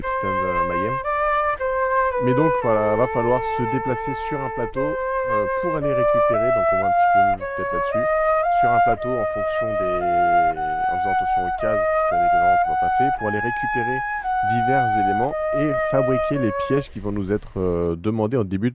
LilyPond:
\new Staff \with { instrumentName = "flute" } { \time 4/4 \tempo 4 = 114 c''2 d''4 c''4 | b'4 a'2.~ | a'4 c''2 d''4 | e''4 f''4 cis''4 dis''4 |
f''4 dis''2 f''4 | fis''2 dis''4 f''4 | fis''4 gis''2 fis''4~ | fis''4 dis''2 cis''4 | }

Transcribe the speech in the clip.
Titans euh, Mayhem. Mais donc, voilà, va falloir se déplacer sur un plateau euh, pour aller récupérer. Donc, on voit un petit peu peut-être là-dessus. Sur un plateau, en fonction des. En faisant attention aux cases, parce qu'il y a des endroits on ne peut pas passer, pour aller récupérer divers éléments et fabriquer les pièges qui vont nous être euh, demandés en début de